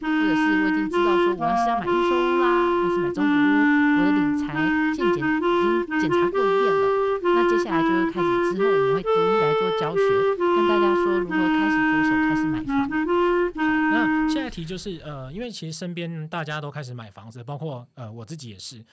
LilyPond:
\new Staff \with { instrumentName = "clarinet" } { \time 4/4 \tempo 4 = 133 dis'2 f'4 ais4 | f'2. d'4~ | d'2 dis'4 f'8 dis'8 | f'4 dis'8 f'8 g'2 |
f'4 e'4 f'4 g'4 | a'2 g'4 f'4~ | f'4 dis'2. | cis'8 dis'8 f'4 dis'2 | }